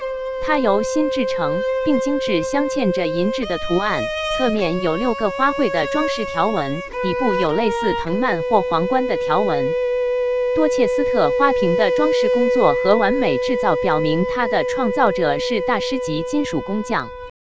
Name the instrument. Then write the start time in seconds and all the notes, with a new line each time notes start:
violin
0.00 C5
3.42 D#5
4.59 C#5
6.92 B4
7.48 A#4
8.08 B4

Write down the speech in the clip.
它由锌制成，并精致镶嵌着银质的图案，侧面有六个花卉的装饰条纹，底部有类似藤蔓或皇冠的条纹。多切斯特花瓶的装饰工作和完美制造表明，它的创造者是大师级金属工匠。